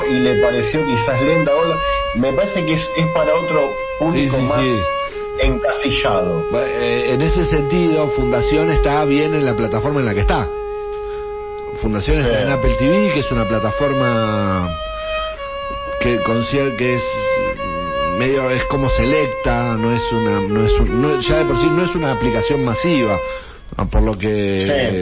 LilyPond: \new Staff \with { instrumentName = "violin" } { \time 4/4 \tempo 4 = 82 gis'4 ais'8 c''8 cis''4 c''4~ | c''2 cis''4 gis'4~ | gis'1~ | gis'1~ |
gis'4 c''4 cis''2 | dis''4 cis''2 c''4 | cis''4 c''2 ais'4 | gis'8 fis'8 f'4 ais'4 c''4 | }